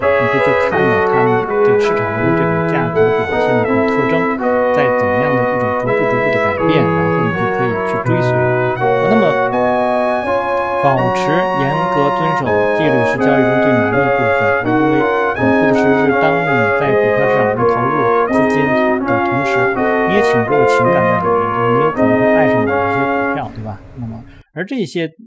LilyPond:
<<
  \new Staff \with { instrumentName = "trumpet" } { \time 4/4 \tempo 4 = 82 e''4 dis''8 e''16 fis''16 b'2 | fis''4 e''4 dis''2 | e''4 cis''2 b'4 | fis''4 gis''2 ais''4~ |
ais''4 gis''4 fis''4 f''4 | fis''4 gis''8 fis''8 f''4 dis''4 | cis''4 dis''4 f''4 dis''4 | f''8 dis''8 cis''4 dis''4 f''4 | }
  \new Staff \with { instrumentName = "horn" } { \time 4/4 cis''8 b'8 a'4 gis'2 | a'2 b'2~ | b'2 ais'4 fis'4 | cis''4 dis''4 cis''2~ |
cis''4 c''8 cis''8 dis''4 cis''4 | ais'4 gis'4. cis''8 c''4 | ais'4 gis'8 fis'8 f'8 g'8 a'8 ais'8 | c''4 ais'4 gis'2 | }
  \new Staff \with { instrumentName = "trombone" } { \time 4/4 gis'4 fis'4. e'4.~ | e'8 dis'8 e'4 fis'2 | e'4 gis'4 fis'8 e'8 dis'4 | fis'2 f'4 fis'4 |
f'4 dis'4 gis'2 | fis'8 f'8 dis'4 cis'8 gis'4 fis'8 | f'4 dis'4 cis'4 fis'4 | f'2 dis'4 cis'4 | }
  \new Staff \with { instrumentName = "tuba" } { \time 4/4 cis'4 fis4 gis4 e4 | a8 b8 c'4 b2 | gis4 e4 fis4 b,4 | ais4 b4 cis'4 fis4~ |
fis4 gis8 ais8 c'4 cis'4 | dis'8 cis'8 c'4 cis'4 gis4 | ais4 c'4 cis'4 c'8 ais8 | a8 f8 ais4 c'4 cis'4 | }
>>